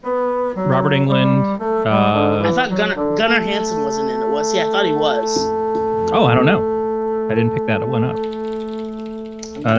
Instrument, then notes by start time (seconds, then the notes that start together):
bassoon
0.03 B3
0.55 F#3
1.07 G3
1.59 A3
1.89 G3
2.12 D3
2.38 E3
2.70 F#3
2.94 D3
3.23 A3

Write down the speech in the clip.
Robert Englund. Uh, I thought Gunnar Gunnar Hansen wasn't in it. Was he? I thought he was. oh, I don't know. I didn't pick that one up. Uh.